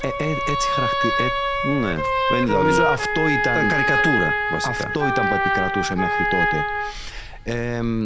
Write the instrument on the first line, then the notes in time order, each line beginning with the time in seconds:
oboe
0.00 C#5
1.96 C5
2.47 A#4
2.97 G#4
4.99 G4
5.96 G#4